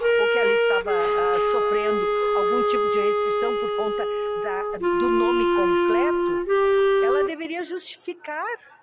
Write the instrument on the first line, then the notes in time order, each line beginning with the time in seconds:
clarinet
0.00 A#4
0.84 G#4
4.80 F4
6.45 G4